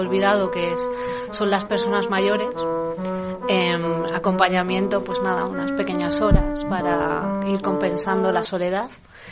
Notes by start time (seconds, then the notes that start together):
0.03 B2
0.42 B3
1.27 G#3
1.68 A#3
2.14 B3
2.53 E3
2.96 F#3
3.40 B3
3.79 E3
4.23 F#3
4.64 B2
5.07 B3
5.50 C#4
5.90 D4
6.77 D3
7.19 G3
7.60 D3
8.03 A3